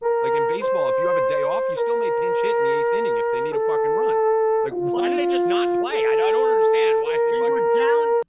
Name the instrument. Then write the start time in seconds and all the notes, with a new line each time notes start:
horn
0.01 A#4
0.60 C5
1.76 A#4
3.51 A4
4.71 F4
5.89 A4
7.05 A#4